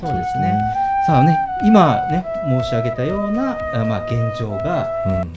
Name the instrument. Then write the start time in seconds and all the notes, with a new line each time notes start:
flute
0.00 F#5
0.73 G5
1.46 F#5
2.22 E5
2.95 D#5
4.48 E5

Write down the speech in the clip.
そうですね。さあね、今ね申し上げたようなあまあ現状がうん。